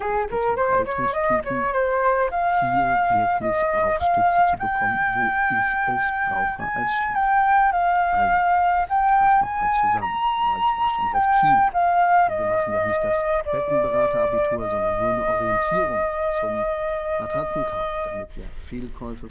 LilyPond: \new Staff \with { instrumentName = "flute" } { \time 4/4 \tempo 4 = 105 gis'8 ais'8 c''8 cis''8 dis''8 cis''8 c''4 | f''2 dis''4 f''4 | g''2.~ g''8 gis''8~ | gis''8 g''4 f''2 g''8~ |
g''8 gis''4 ais''2 g''8~ | g''8 f''4 dis''2 d''8~ | d''4. dis''2~ dis''8~ | dis''1 | }